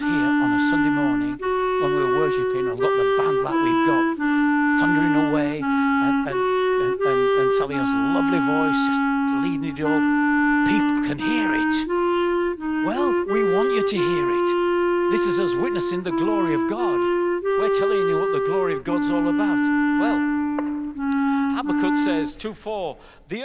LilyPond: \new Staff \with { instrumentName = "clarinet" } { \time 4/4 \tempo 4 = 86 d'2 fis'2 | g'4 e'4 d'2 | cis'4 fis'4 g'4 cis'4~ | cis'2 d'2 |
dis'4 f'4 dis'8 f'8 g'4 | f'2. e'4 | f'4 g'2 d'4~ | d'2 cis'4 d'4 | }